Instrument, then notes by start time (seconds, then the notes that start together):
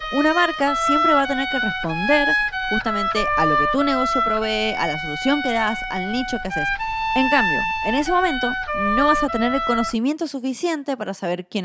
oboe
0.00 D#5
0.65 E5
1.23 F#5
1.88 G#5
2.52 F#5
2.84 E5
3.14 D5
3.77 E5
4.40 F#5
6.49 G5
6.78 A5
8.05 F#5
8.66 D5
9.27 E5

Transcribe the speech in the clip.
Una marca siempre va a tener que responder justamente a lo que tu negocio provee, a la solución que das, al nicho que haces. En cambio, en ese momento no vas a tener el conocimiento suficiente para saber quién